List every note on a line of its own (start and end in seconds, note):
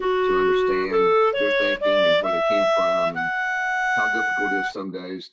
0.00 0.89 F#4
0.89 1.33 A4
1.33 1.78 C#5
1.80 2.22 D5
2.22 3.13 E5
3.14 4.72 F#5